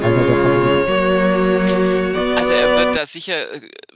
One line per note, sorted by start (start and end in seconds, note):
0.00 0.86 C#3
0.00 0.85 G#3
0.00 0.86 F4
0.00 2.13 C#5
0.86 2.14 F#3
0.86 2.15 A#3
0.86 2.97 F#4
2.13 2.97 B3
2.13 2.97 D5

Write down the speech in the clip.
Einer der Favoriten? Also er wird da sicher äh,